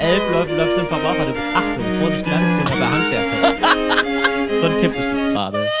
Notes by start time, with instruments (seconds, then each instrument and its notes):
0.00 cello G#3, viola G#4, violin B4 D#5
0.24 viola F#4
0.46 cello A#3, viola F4, violin A#4 D5
0.88 cello C4, viola D#4, violin D#5
1.34 cello A#3, viola D4, violin F5
1.55 cello G#3
1.78 cello F#3, viola D#4, violin D#5
2.22 cello F3, viola D4, violin B4 G#5
2.68 cello F#3, viola D#4, violin A#4 F#5
2.90 cello G#3
3.14 cello A#3, viola C#4, violin F5
3.55 cello C4, viola D#4, violin G#4 D#5
4.03 cello C#4, viola C#4, violin F5
4.47 cello G#3, viola C4, violin D#5
4.92 cello C#4, viola C#4, violin F5
5.14 violin D#5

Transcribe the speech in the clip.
11 läuft, läuft so ein Verbrauchertipp. Achtung, Vorsicht, Langfinger bei HandwerkerInnen. so ein Tipp ist es gerade.